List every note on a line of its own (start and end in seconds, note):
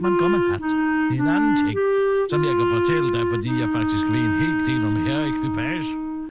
0.00 0.57 F4
0.58 1.15 D#4
1.15 1.72 D4
1.72 2.29 G4
2.29 3.43 F4
3.44 6.29 D#4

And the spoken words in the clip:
man går med hat, det er en anden ting, som jeg kan fortælle dig, fordi jeg faktisk ved en hel del om herreekvipage,